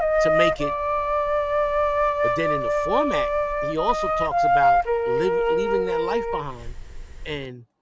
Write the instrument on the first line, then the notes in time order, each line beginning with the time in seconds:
flute
0.00 D#5
0.58 D5
3.75 D#5
4.30 F5
4.85 A#4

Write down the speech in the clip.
to make it. But then in the format, he also talks about live, leaving that life behind, and